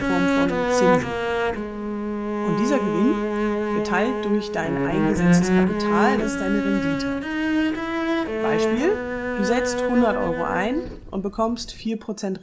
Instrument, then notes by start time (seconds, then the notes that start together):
cello
0.00 C#4
0.49 B3
1.02 A#3
1.54 G#3
4.65 C#3
4.89 D#3
5.16 F3
5.42 F#3
5.67 G#3
6.21 C#4
7.22 D#4
7.75 E4
8.26 A3
8.78 B3